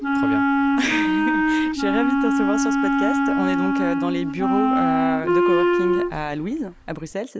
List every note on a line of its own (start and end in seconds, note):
0.00 0.87 C#4
0.87 1.74 D#4
1.75 4.36 C#4
4.36 5.23 C4
5.23 6.10 F4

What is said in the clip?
Trop bien. Je suis ravie de te recevoir sur ce podcast. On est donc euh, dans les bureaux euh, de coworking à Louise, à Bruxelles, c'est